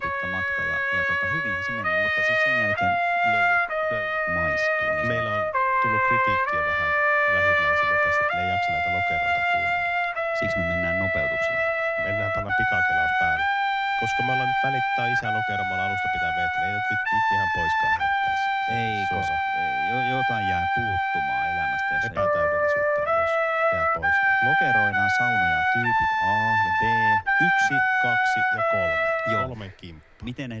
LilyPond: \new Staff \with { instrumentName = "trumpet" } { \time 4/4 \tempo 4 = 65 cis''2 dis''4 f''4 | dis''2 c''4 d''4~ | d''4 f''2 e''4~ | e''4. fis''4 g''4.~ |
g''8 fis''2 a''4 g''8~ | g''1 | d''4 e''4 g''4 fis''4 | a''4. g''8 fis''4 e''4 | }